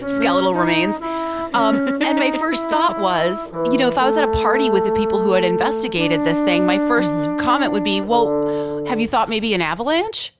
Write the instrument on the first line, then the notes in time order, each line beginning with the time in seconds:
bassoon
0.00 C#4
0.53 D#4
1.00 E4
1.51 C#4
1.99 D#4
2.48 E4
3.51 E3
3.98 A3
5.96 D4
8.08 D3